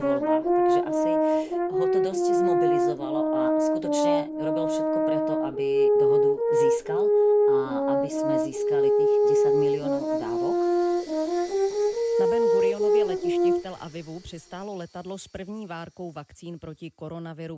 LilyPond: \new Staff \with { instrumentName = "horn" } { \time 4/4 \tempo 4 = 141 cis'8 dis'8 f'4 dis'4. f'8 | fis'4 f'2 dis'4~ | dis'4 d'4 dis'2~ | dis'4 gis'2 ais'4 |
gis'2 cis'4 dis'4 | gis'2. cis'8 dis'8 | f'2 dis'8 f'8 g'8 gis'8 | ais'2 gis'8. fis'16 f'4 | }